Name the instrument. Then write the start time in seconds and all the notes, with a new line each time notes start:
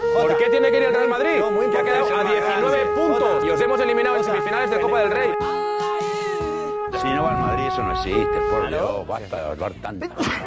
trombone
0.00 A#4
1.16 G#4
6.92 F#4
8.11 G#4